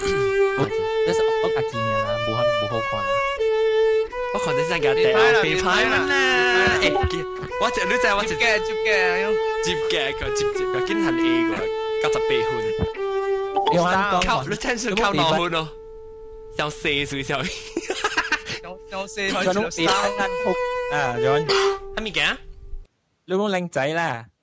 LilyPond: \new Staff \with { instrumentName = "violin" } { \time 4/4 \tempo 4 = 88 g'4 a'4. cis''8 d''4 | cis''4 a'4 b'4 a'4 | fis'2. b'4 | a'2. gis'8 fis'8 |
e'4 a'2 g'4 | a'1~ | a'1~ | a'4 b'2 a'8 g'8 | }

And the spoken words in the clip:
好，呢是我阿見嘅啦，冇冇好看啦。我看你真系别拍啦别拍乜啦，诶，我只你就我只接嘅接嘅，接嘅个接接，唔要紧恨 A 个九十八分，你玩靠你听说靠脑分咯，像四岁小英，有有四佢都变得好 啊，John，系咪嘅？你冇靓仔啦，